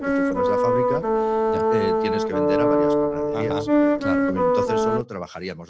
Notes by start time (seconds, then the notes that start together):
0.00 C#4
0.33 B3
1.02 A3
2.30 D3
3.65 D4
3.99 C#4
4.35 B3
4.66 A3